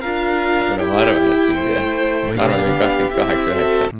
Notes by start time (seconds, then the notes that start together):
0.00 D4 F4 A#4 F5
0.77 E4 G4 G5
1.54 A3 C5
2.33 B3 D4 G4 F5
3.10 C4 E4 E5
3.50 F#4 A4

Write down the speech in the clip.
aga ma arvan, et mingi jah ma arvan, mingi kakskümmend kaheksa, üheksa.